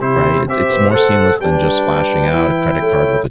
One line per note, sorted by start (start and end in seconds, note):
0.00 0.46 C3
0.00 0.47 E4
0.00 0.46 G4
0.00 0.47 C5
0.46 0.69 C4
0.46 0.92 G4
0.46 1.39 C5
0.46 0.90 E5
0.70 0.93 B3
0.90 1.39 A3
0.90 1.39 A4
0.90 1.37 F#5
1.39 2.32 G3
1.39 2.31 D4
1.39 2.79 B4
1.39 3.26 G5
2.31 2.79 E3
2.31 3.24 E4
2.80 3.26 A3
2.80 3.26 C#5